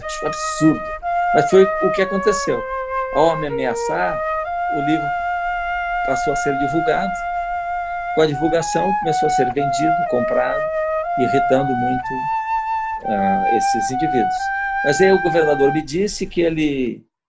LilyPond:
\new Staff \with { instrumentName = "flute" } { \time 4/4 \tempo 4 = 121 dis''2 f''4 dis''4 | cis''4 c''2 ais'4 | dis''4 f''2.~ | f''1~ |
f''8. fis''8 gis''4 fis''4 f''8.~ | f''16 dis''2 f''4 fis''8.~ | fis''16 a''2 g''4.~ g''16 | fis''4 g''2. | }